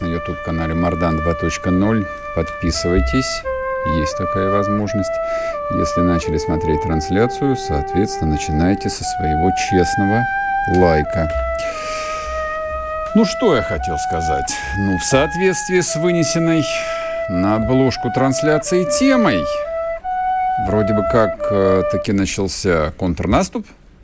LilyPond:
\new Staff \with { instrumentName = "flute" } { \time 4/4 \tempo 4 = 87 d''1 | e''4 c''4 d''4 e''4 | d''4 a'4 g'2~ | g'4 fis''4 g''2 |
e''4 dis''2 e''4 | fis''4 gis''2 e''4~ | e''2 fis''8 e''8 d''4~ | d''8 e''8 fis''4 e''4 d''4 | }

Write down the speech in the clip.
на YouTube-канале «Мардан 2.0». Подписывайтесь. Есть такая возможность. Если начали смотреть трансляцию, соответственно, начинайте со своего честного лайка. Ну, что я хотел сказать? Ну, в соответствии с вынесенной на обложку трансляции темой, вроде бы как э, таки начался контрнаступ